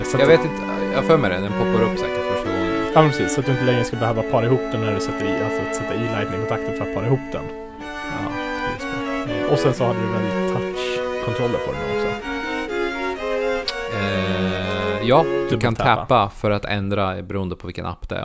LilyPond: <<
  \new Staff \with { instrumentName = "violin" } { \time 4/4 \tempo 4 = 123 b'2. cis''4 | d''4 e''4 fis''4 g''4 | fis''8 e''2.~ e''8~ | e''1 |
fis''4 g''4 fis''8 e''8 d''4 | cis''2 dis''2 | f''4 fis''4 f''4 dis''8 f''8 | fis''8 f''8 dis''2 cis''4 | }
  \new Staff \with { instrumentName = "violin" } { \time 4/4 fis'4 b'2 ais'4 | b'4 a'2 b'4 | a'1~ | a'1~ |
a'4 b'4 cis''4 fis'8 gis'8 | ais'2 b'2~ | b'4 ais'4 gis'8 ais'8 c''4 | cis''2 c''4 gis'4 | }
  \new Staff \with { instrumentName = "viola" } { \time 4/4 d'2. fis'4~ | fis'4 e'4 d'8 cis'8 d'4 | cis'1~ | cis'1 |
d'2 cis'4 d'8 e'8 | fis'1 | gis'4 cis'8 dis'8 f'8 fis'8 gis'4 | ais'2 gis'8. fis'16 f'4 | }
  \new Staff \with { instrumentName = "cello" } { \time 4/4 b4 g2 fis4 | b4 cis'4 d'4 b4 | a1~ | a1 |
d'8 cis'16 d'16 b4 ais4 b4 | fis2 b4 ais4 | gis4 ais8 c'8 cis'4 c'4 | ais8 gis8 fis4 gis4 cis4 | }
>>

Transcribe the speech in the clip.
jag vet inte, jag för mig det, den poppar upp säkert första gången. Ja, men precis, så att du inte längre ska behöva para ihop den när du sätter i, alltså att sätta i lightning-kontakten för att para ihop den. Ja, just det. Eh, och sen så hade du väl touch-kontroller på den också? Eh, ja, du, du kan tappa för att ändra beroende på vilken app det är.